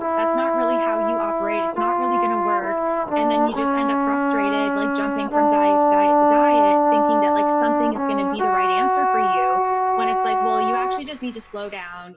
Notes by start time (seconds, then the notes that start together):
0.00 E4
1.75 F4
2.62 E4
3.07 D4
3.55 C#4
5.30 D4
7.96 C#4
8.39 F#4